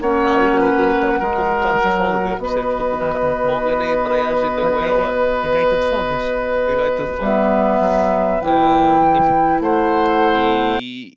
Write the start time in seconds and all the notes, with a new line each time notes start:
0.00 A#3 C#4 C#5 F#5
0.60 B4
1.19 G#3 F#4 A#4
1.83 F#3
2.38 B3 B4 D#5
7.20 G3 B3 E5
7.79 F#3
8.40 E3 E4 G5
9.60 A3 C5 F#5